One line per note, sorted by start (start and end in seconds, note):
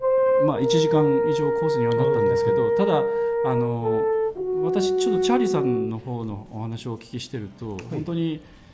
0.00 0.53 C5
0.54 3.82 A#4
3.82 4.34 A4
4.36 5.94 F#4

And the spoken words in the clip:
まあ1時間以上コースにはなったんですけど、ただ あの私ちょっとチャーリーさんの方のお話をお聞きしてると、本当に